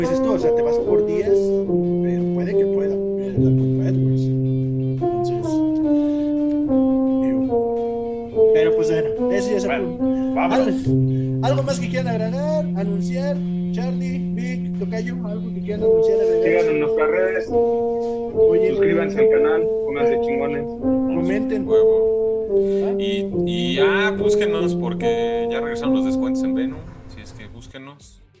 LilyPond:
\new Staff \with { instrumentName = "tuba" } { \time 4/4 \tempo 4 = 72 c'8 ais8 gis8 g8 f4 g4 | c2 f'8 dis'8 d'4 | c'4 ais4 a4 b4 | c'4 c4 f2~ |
f2. a4~ | a4 ais4 a8 g8 a4 | ais4 c'4 a4 g4 | f8 g8 gis8 f8 ais4 c'4 | }